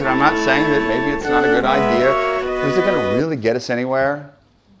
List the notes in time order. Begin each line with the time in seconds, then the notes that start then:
0.00 A3 E4 C#5 A5
1.21 D4 A4 F#5
1.44 C#4
1.60 G#3 B3 B4 E5
2.02 A#3 F#4 C#5
2.40 B3 D#5
2.46 B4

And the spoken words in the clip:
And I'm not saying that maybe it's not a good idea. Is it going to really get us anywhere?